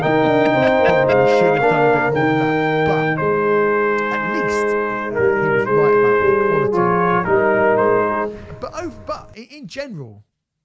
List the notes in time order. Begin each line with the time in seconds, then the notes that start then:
0.00 D#4 A#4 G5
0.27 D4
0.54 C4 C5
0.79 A#3
1.07 G#3 F5
1.59 A#3 D4 A#4
2.12 D#3 D#4 G5
3.16 G#3 G#4 C5
5.12 G3 A#4
5.65 G#3 G#4 C5
6.21 G3
6.71 F3 F4 C#5
7.24 G3 D#4 A#4
7.77 G#3 C5
8.07 G#4